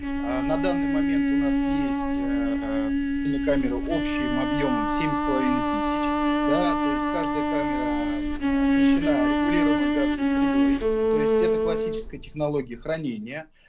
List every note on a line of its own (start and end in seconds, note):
0.00 3.90 C#4
3.90 8.40 D4
8.40 9.00 C#4
9.00 10.18 D4
10.18 10.78 C#4
10.80 12.00 A3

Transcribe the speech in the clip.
А на данный момент у нас есть э, камеры общим объемом 7,5 тысяч, да, то есть каждая камера оснащена регулируемой газовой средой, то есть это классическая технология хранения,